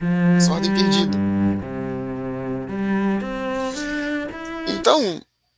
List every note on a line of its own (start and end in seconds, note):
0.00 0.54 F3
0.55 1.07 G3
1.07 1.60 G2
1.61 2.68 C3
2.68 3.20 G3
3.20 3.74 C4
3.74 4.28 D4
4.31 4.84 E4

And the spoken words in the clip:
essa ordem perdida. Então,